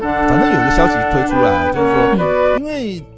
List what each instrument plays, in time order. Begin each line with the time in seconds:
0.00 bassoon D3, clarinet D4, oboe A4, flute F#5
0.86 bassoon D4
1.28 bassoon B3, oboe B4, flute G5
1.72 bassoon A#3, clarinet C#4, oboe C#5, flute F#5
2.16 bassoon B3, clarinet F#4, oboe B4, flute D5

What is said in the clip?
反正有一个消息推出来了，就是说，嗯，因为